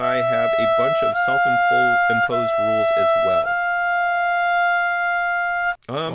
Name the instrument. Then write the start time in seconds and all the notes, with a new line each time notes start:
clarinet
0.00 E5
1.13 F5
2.30 E5
3.44 F5